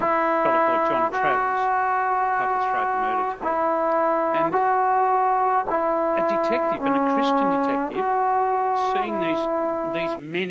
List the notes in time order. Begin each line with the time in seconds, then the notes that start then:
0.00 E4
1.12 F#4
3.42 E4
4.52 F#4
5.69 E4
6.79 C#4
7.92 F#4
9.06 E4